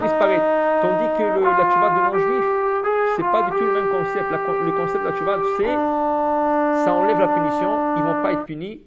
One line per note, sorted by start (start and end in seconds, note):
0.00 1.41 D#4
1.43 2.12 F4
2.12 2.83 G4
2.83 3.19 G#4
3.20 3.51 F4
3.51 5.62 G4
5.65 8.46 D4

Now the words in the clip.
disparaître. Tandis que le, la tchouva de non-juif, c'est pas du tout le même concept. le concept de la tchouva, c'est ça enlève la punition, ils vont pas être punis,